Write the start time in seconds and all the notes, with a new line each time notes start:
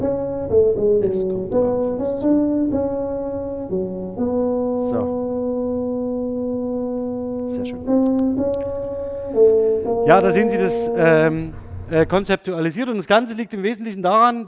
0.00 C#4
0.50 A3
0.76 G#3
1.01 F#3
1.51 B3
1.98 C#4
2.21 D4
2.71 C#4
3.70 F#3
4.16 B3
7.87 C4
8.37 C#4
9.34 A3
9.85 A#3